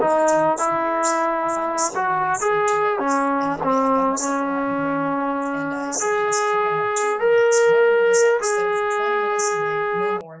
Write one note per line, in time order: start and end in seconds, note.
0.00 0.58 D#4
0.58 1.93 E4
1.94 2.39 F#4
2.40 2.99 G#4
2.99 3.59 C#4
3.63 4.19 C4
4.19 5.99 C#4
5.99 7.19 G#4
7.19 8.39 A#4
8.40 10.20 G#4